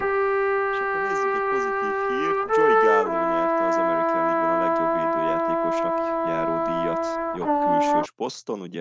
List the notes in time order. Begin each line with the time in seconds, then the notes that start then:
0.00 G4
2.48 A4
3.06 E4
7.44 D4